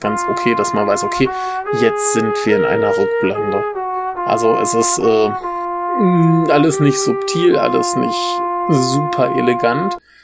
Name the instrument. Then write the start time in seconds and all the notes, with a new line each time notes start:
trombone
0.03 F4
1.24 F#4
1.65 G#4
2.48 A#4
3.33 G#4
3.74 F#4
4.16 F4
5.02 F#4
5.42 F4
6.68 G4
7.51 F4